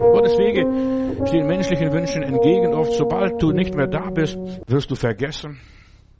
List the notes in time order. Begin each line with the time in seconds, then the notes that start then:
0.00 A#3
0.55 C4
1.19 C#4
2.31 A#3
3.46 F#3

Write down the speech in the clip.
Gottes Wege stehen menschlichen Wünschen entgegen oft. Sobald du nicht mehr da bist, wirst du vergessen.